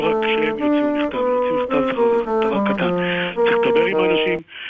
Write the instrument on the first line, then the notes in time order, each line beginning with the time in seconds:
bassoon
0.00 A3
0.59 D4
1.12 B3
1.68 C4
1.95 A#3
2.25 A3
2.52 G3
2.77 F3
3.35 A#3
3.89 D#3